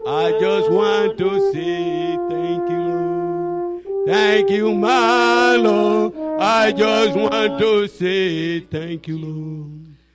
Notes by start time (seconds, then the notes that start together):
0.00 A4
1.16 G4
1.53 F4
3.85 G4
4.61 F4
6.13 D#4
6.56 C#4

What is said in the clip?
I just want to say thank you, Lord. Thank you, my Lord. I just want to say thank you, Lord.